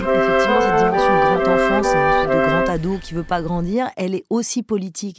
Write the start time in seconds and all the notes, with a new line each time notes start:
0.00 C4 G4 C5 E5
0.45 B3 A4 F#5
0.70 A3
0.91 B3 G4 D5 G5
1.35 C4 C5 E5
1.81 B3 D5 G5
2.25 C4 C5 E5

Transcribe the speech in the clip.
Effectivement, cette dimension de grand enfant, c'est une espèce de grand ado qui veut pas grandir, elle est aussi politique.